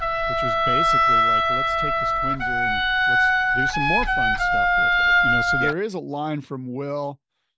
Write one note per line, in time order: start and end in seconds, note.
0.00 2.36 E5
2.39 3.73 F#5
3.73 4.06 G#5
4.06 4.39 F#5
4.39 5.73 F5